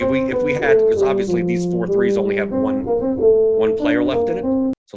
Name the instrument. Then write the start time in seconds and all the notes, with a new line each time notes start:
tuba
0.00 C4
0.31 B3
0.64 A3
0.95 G3
1.27 F3
1.87 G3
2.51 C4
2.86 A#3
3.01 C4
3.20 A3
3.79 D4
4.12 A#3
4.42 C4